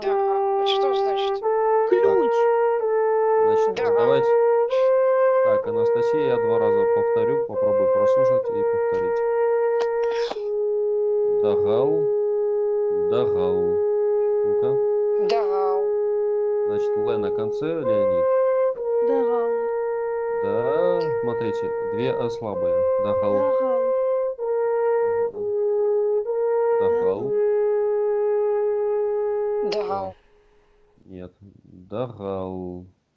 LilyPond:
\new Staff \with { instrumentName = "horn" } { \time 4/4 \tempo 4 = 64 g'4. a'8 ais'4 a'4 | ais'4 c''4 ais'2 | c''4 ais'2 gis'4~ | gis'1~ |
gis'2. c''4 | ais'1 | c''2 ais'4 gis'4 | ais'4 gis'2. | }